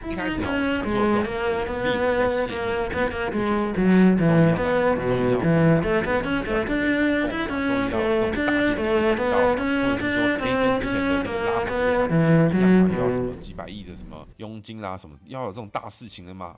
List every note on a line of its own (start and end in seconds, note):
0.02 0.18 E4
0.18 0.39 D#4
0.44 0.84 C#4
0.84 1.25 G#3
1.25 1.66 A#3
1.67 2.49 B3
2.49 2.90 A#3
2.93 3.11 B3
3.11 3.32 A#3
3.32 3.74 G#3
3.77 4.18 F#3
4.19 4.56 E3
4.56 4.97 B3
4.97 5.39 B2
5.42 5.83 E3
5.83 6.04 A3
6.05 6.24 B3
6.24 6.45 C#4
6.45 6.66 A3
6.67 7.29 D4
7.30 7.49 E4
7.49 7.91 C#4
7.91 8.33 A3
8.35 8.76 D4
8.76 9.17 A3
9.17 9.57 B3
9.57 9.99 C#4
10.00 10.39 D4
10.39 10.80 C4
10.83 11.25 C#4
11.25 11.67 A#3
11.68 12.09 B3
12.09 12.51 E3
12.52 12.90 F#3
12.90 13.32 B2